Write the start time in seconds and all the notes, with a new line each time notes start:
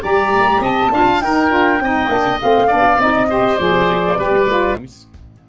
0.00 G3 G4 D5 A#5
0.59 C4 D#5 A5
0.91 D4 F4 F5
1.21 D#4 A#4 G5
1.49 D4 F4
1.79 C4 D#4 D#5
2.08 A#3 D4
2.40 A3 C4 F5
2.67 B3 D4 D5
2.98 C4 D#4 D#5
3.29 G4 C5
3.57 F3 G#4 D5
4.16 G3 G4 B4
4.48 F4